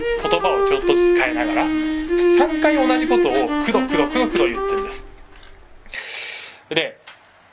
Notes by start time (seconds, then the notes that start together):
0.00 A#4
0.22 G#4
0.40 G4
0.82 F4
1.25 D#4
2.08 F4
2.47 D#4
3.07 F4
3.29 D#4
3.47 D4
3.70 C4
3.89 D4
4.10 D#4
4.31 F4
4.54 G4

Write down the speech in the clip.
言葉をちょっとずつ変えながら。3回同じことをくどくどくどくど言ってるんです。で、